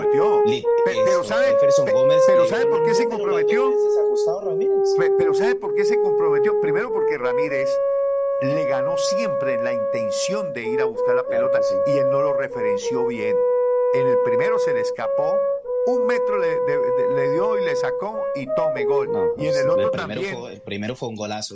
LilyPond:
\new Staff \with { instrumentName = "horn" } { \time 4/4 \tempo 4 = 96 gis'4 ais'8 c''8 cis''4 c''4 | ais'4 gis'2 g'4~ | g'4 gis'2 a'8 b'8 | cis''1~ |
cis''4 a'8 b'8 cis''2 | b'8 ais'8 b'2. | cis''4 b'2.~ | b'4 cis''8 dis''8 gis'8 ais'8 c''4 | }